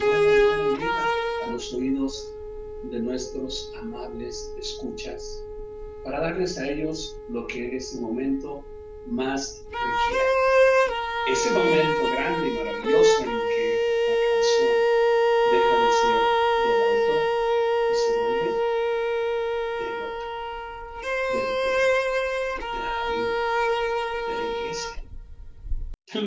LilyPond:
\new Staff \with { instrumentName = "violin" } { \time 4/4 \tempo 4 = 77 gis'4 ais'4 gis'2~ | gis'1~ | gis'1~ | gis'8 ais'8 c''4 ais'2~ |
ais'8 a'8 ais'2.~ | ais'1~ | ais'2. c''4~ | c''4 ais'2. | }